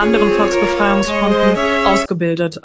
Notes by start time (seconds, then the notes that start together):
0.00 C#4 F4 G#4 C#5
0.28 C4
0.50 A#3 A#4
0.78 C#5
1.05 G#3 G#4 D#5
1.29 C5
1.54 C#4 C#5 E5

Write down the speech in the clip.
anderen Volksbefreiungsfronten ausgebildet.